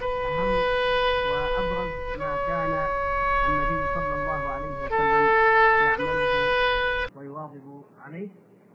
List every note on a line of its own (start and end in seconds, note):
0.00 2.18 B4
2.18 4.90 C#5
4.90 5.98 A4
5.98 7.07 B4